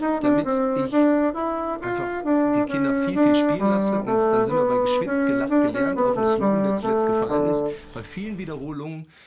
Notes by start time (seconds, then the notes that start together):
0.00 D#4
0.22 D4
0.44 C4
0.91 D4
1.34 E4
1.81 F4
2.24 D4
2.67 C#4
3.14 D4
3.58 G3
4.05 A3
4.48 B3
5.05 C#4
5.49 D4
5.73 C#4
5.95 B3
6.15 A3
6.40 G3
6.81 A3
7.28 D3